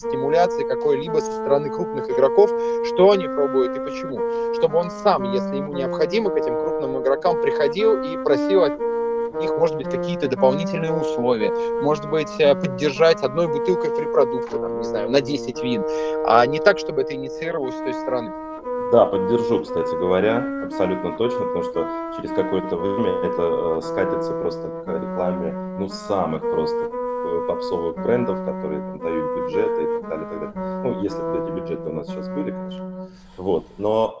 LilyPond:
\new Staff \with { instrumentName = "bassoon" } { \time 4/4 \tempo 4 = 58 ais4 a4 ais4 c'4 | ais8 gis8 g8 f8 dis4 ais8 c'8 | d'8 ais8 dis8 f8 g8 dis8 ais8 gis8 | fis8 gis8 ais4 ais,4 dis4~ |
dis4 dis'4 b8 ais8 b8 cis'8 | dis'8 b8 e'8 dis'8 b4 e4 | fis4 gis8 ais8 b4 fis4 | b8 ais8 gis8 fis8 e4 fis4 | }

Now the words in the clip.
стимуляции какой-либо со стороны крупных игроков, что они пробуют и почему. Чтобы он сам, если ему необходимо, к этим крупным игрокам приходил и просил от них, может быть, какие-то дополнительные условия, может быть, э, поддержать одной бутылкой фрипродукта, там, не знаю, на 10 вин, а не так, чтобы это инициировалось с той стороны. Да, поддержу, кстати говоря, абсолютно точно, потому что через какое-то время это э, скатится просто к рекламе, ну, самых просто попсовых брендов, которые там дают бюджеты и так далее, и так далее. Ну, если бы эти бюджеты у нас сейчас были, конечно. Вот. Но